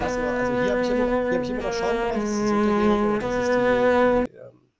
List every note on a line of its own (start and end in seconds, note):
0.00 1.60 B3
1.60 2.14 A#3
2.14 3.21 G#3
3.21 4.26 B3